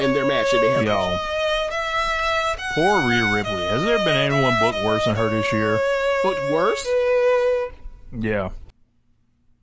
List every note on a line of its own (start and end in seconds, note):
0.00 0.85 C#5
0.85 1.70 D#5
1.70 2.56 E5
2.58 3.43 F#5
3.43 4.29 D#5
4.30 4.71 E5
4.71 5.14 D#5
5.15 6.84 C#5
6.84 7.70 B4